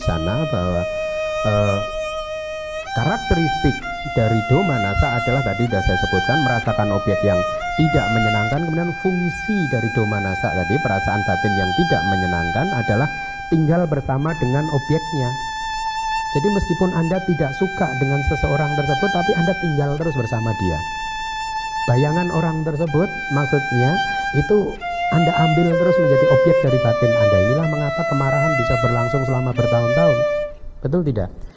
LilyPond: \new Staff \with { instrumentName = "violin" } { \time 4/4 \tempo 4 = 63 dis''2. g''4 | f''2 g''4 dis''4 | f''4 g''2.~ | g''2. a''4~ |
a''2 g''2~ | g''4 a''2. | g''2 f''4 c''4 | d''4 e''2 d''4 | }